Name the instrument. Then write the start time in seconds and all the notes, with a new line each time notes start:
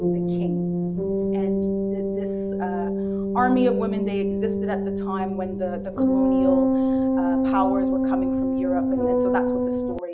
tuba
0.00 F3
0.96 G3
5.96 C4
8.96 B3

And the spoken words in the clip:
the king. And th- this uh, army of women, they existed at the time when the, the colonial uh, powers were coming from Europe. And, and so that's what the story